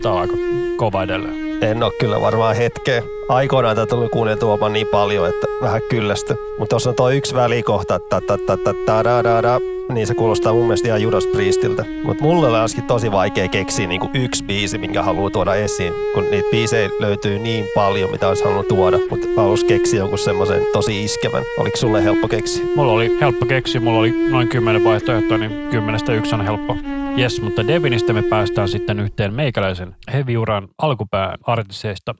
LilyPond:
\new Staff \with { instrumentName = "viola" } { \time 4/4 \tempo 4 = 66 f'4 dis'4 ais'4 gis'4~ | gis'1~ | gis'4 fis'2 f'4 | fis'4 dis'4 cis'2 |
dis'4 gis'2 ais'4 | gis'8 fis'8 f'4 gis'4 ais'4 | e'8 f'4. e'4 f'8 e'8 | d'4. cis'8 f'2 | }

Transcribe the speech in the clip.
Tämä on aika kova edelleen. En ole kyllä varmaan hetkeä. Aikoinaan tätä tuli kuunneltua niin paljon, että vähän kyllästy. Mutta tuossa on tuo yksi välikohta, ta, ta, ta, ta, ta, da, da, da, niin se kuulostaa mun mielestä ihan Judas Priestiltä. Mutta mulle olisikin tosi vaikea keksiä niinku yksi biisi, minkä haluaa tuoda esiin, kun niitä biisejä löytyy niin paljon, mitä olisi halunnut tuoda. Mutta halusi keksiä jonkun semmoisen tosi iskevän. Oliko sulle helppo keksiä? Mulla oli helppo keksiä, mulla oli noin kymmenen vaihtoehtoa, niin kymmenestä yksi on helppo. Yes, mutta Devinistä me päästään sitten yhteen meikäläisen heavy-uran alkupään artisteista.